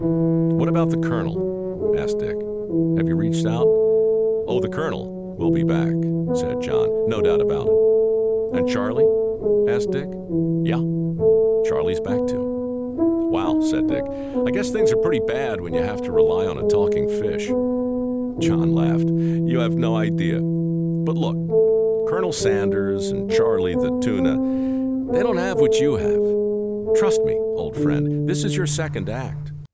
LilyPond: \new Staff \with { instrumentName = "tuba" } { \time 4/4 \tempo 4 = 67 e4. fis8 gis4 e4 | a4 fis4 e4 b8 a8 | gis8 a4 b8 a8 gis8 fis8 e8~ | e8 a4 b4 e'8 dis'8 cis'8 |
b8 a4 b8 a8 gis4 b8~ | b8 e2.~ e8 | a4 g4 a8 b8 c'4 | b8 a8 gis4 a4 d4 | }